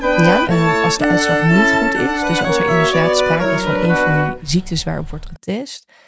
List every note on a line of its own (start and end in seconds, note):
0.00 0.47 B3
0.00 0.48 D4
0.00 0.49 B4
0.00 0.49 G5
0.47 0.96 A3
0.47 0.96 E4
0.47 0.98 C#5
0.47 0.99 A5
0.98 1.46 D4
0.98 2.21 A4
0.98 1.48 F#5
1.46 1.96 C#4
1.46 1.94 E4
1.46 1.95 A5
1.95 2.41 D4
1.95 2.44 D4
1.95 2.67 F#5
2.22 2.43 B4
2.41 2.91 A#3
2.41 2.65 C#4
2.41 3.16 C#5
2.68 3.40 F#4
2.68 2.92 E5
2.91 3.39 B3
2.91 3.38 D5
3.17 3.39 B4
3.38 3.87 F#3
3.38 3.62 E4
3.38 3.87 A#4
3.38 3.62 C#5
3.62 4.35 D4
3.62 4.36 B4
3.87 4.35 B2
3.87 4.36 F#4